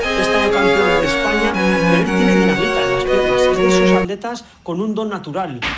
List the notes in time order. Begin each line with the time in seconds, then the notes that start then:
0.00 C4 G#4 D#5 G#5
0.50 C#4 C#5 F5
0.77 B3
1.02 A#3 C#4 F#5
1.30 G#3
1.53 F#3 B4 G#5
1.78 F3
2.05 F#3 A#4 F#5
2.54 A#3 F#4 C#5
3.05 B3 B4 D#5
3.55 F#3 A#4 C#5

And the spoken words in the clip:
Este año campeón de España, pero él tiene dinamita en las piernas. Es de esos atletas con un don natural.